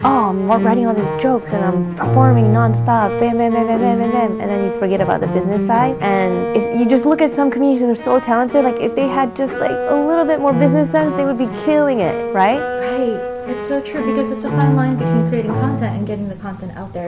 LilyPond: \new Staff \with { instrumentName = "double bass" } { \time 4/4 \tempo 4 = 120 gis4 g4 dis4 f4 | ais,2 ais4 a8 g8 | a4 ais4 dis8 f8 g8 dis8 | ais1 |
dis'4 ais4 fis4 b4~ | b4 e4 fis4 gis4 | ais4 b2 gis4 | a4 d4 e4 a,4 | }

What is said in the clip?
Oh, I'm writing all these jokes and I'm performing nonstop. Bam, bam, bam, bam, bam, bam, bam. And then you forget about the business side. And if you just look at some comedians who are so talented, like if they had just like a little bit more business sense, they would be killing it, right? Right. It's so true because it's a fine line between creating content and getting the content out there.